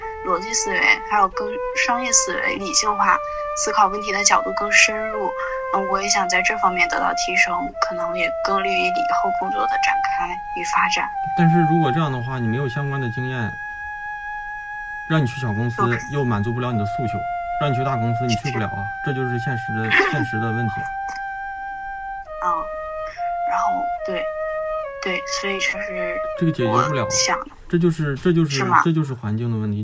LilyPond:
\new Staff \with { instrumentName = "flute" } { \time 4/4 \tempo 4 = 70 a'4. b'8 c''4 d''4~ | d''4 e''4 c''4 f''4~ | f''4 e''4 f''4 g''4 | gis''4 g''4 gis''2~ |
gis''2.~ gis''8 f''8~ | f''4. g''2~ g''8~ | g''2 dis''4 f''4 | dis''4 cis''4 dis''8. cis''16 c''4 | }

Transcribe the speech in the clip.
逻辑思维，还有更商业思维、理性化思考问题的角度更深入。嗯，我也想在这方面得到提升，可能也更利于以后工作的展开与发展。但是如果这样的话，你没有相关的经验，让你去小公司又满足不了你的诉求，让你去大公司你去不了啊，这就是现实的 现实的问题。嗯，然后对，对，所以这是这个解决不了，想的，这就是这就是是这就是环境的问题。